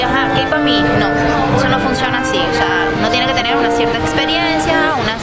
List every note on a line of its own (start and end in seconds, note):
0.00 0.50 C#4
0.00 0.49 E4
0.00 1.48 A4
0.00 0.49 G5
0.50 1.97 D4
0.50 0.98 D4
0.50 1.48 F5
0.98 1.47 D3
1.48 1.97 G3
1.48 1.97 B4
1.48 2.95 G5
1.97 2.46 C4
1.97 3.45 D#4
1.97 2.47 C5
2.46 2.96 A#3
2.46 2.98 G4
2.95 3.45 G#3
2.95 3.45 C5
2.95 3.93 F5
3.45 3.95 A#3
3.45 3.94 D4
3.45 4.91 A#4
3.94 4.41 D#3
3.94 4.66 D#4
3.94 4.91 G5
4.41 4.66 D#4
4.66 4.91 D4
4.66 4.90 F4